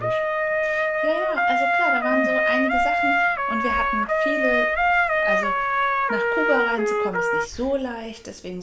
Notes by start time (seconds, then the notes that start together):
0.00 D#5
1.36 F5
2.01 D#5
2.69 F5
3.37 C#5
4.08 D#5
4.76 F5
5.08 D#5
5.43 C#5
6.09 A#4
6.77 G#4
7.13 A#4